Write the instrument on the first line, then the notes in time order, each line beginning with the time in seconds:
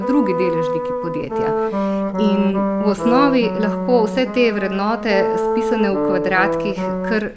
bassoon
0.00 B3
1.29 A3
1.71 G3
2.12 F#3
2.52 G3
2.97 E3
3.40 F#3
4.23 G#3
5.07 A3
5.90 D3
6.33 E3
6.75 F#3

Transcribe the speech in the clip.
drugi deležniki podjetja. In v osnovi lahko vse te vrednote, spisane v kvadratkih, kar,